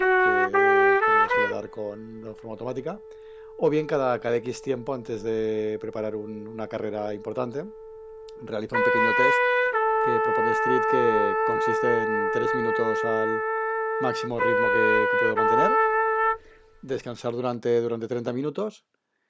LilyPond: \new Staff \with { instrumentName = "trumpet" } { \time 4/4 \tempo 4 = 117 fis'4 g'4 a'8 b'8 a'4~ | a'1~ | a'1~ | a'1~ |
a'4 b'2 a'4~ | a'1~ | a'1 | b'2 a'2 | }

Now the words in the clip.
que, que nos lo suele dar con, de forma automática, o bien cada, cada X tiempo antes de preparar un- una carrera importante, realizo un pequeño test que propone Street que consiste en 3 minutos al máximo ritmo que, puedo mantener, descansar durante, durante 30 minutos